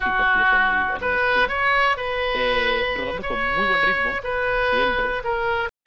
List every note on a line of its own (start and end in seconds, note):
0.00 0.99 F#4
1.01 1.48 B4
1.48 1.96 C#5
1.96 3.20 B4
3.22 4.21 C#5
4.23 5.22 B4
5.24 5.69 A#4